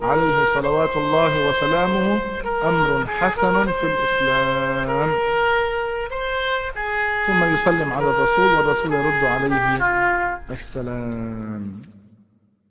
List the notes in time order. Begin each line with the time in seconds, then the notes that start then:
0.00 A#4
0.63 C5
2.44 A#4
3.06 G#4
3.36 A#4
3.66 C5
4.87 A#4
6.10 C5
6.75 G#4
7.99 A#4
8.89 G#4
9.49 G4
9.78 F4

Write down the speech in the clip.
عليه صلوات الله وسلامه أمر حسن في الإسلام. ثم يسلم على الرسول والرسول يرد عليه السلام.